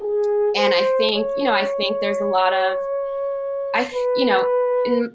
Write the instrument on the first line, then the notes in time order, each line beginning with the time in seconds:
horn
0.00 G#4
0.55 C5
1.12 C#5
3.92 B4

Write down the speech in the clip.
and I think, you know, I think there's a lot of, I, you know, in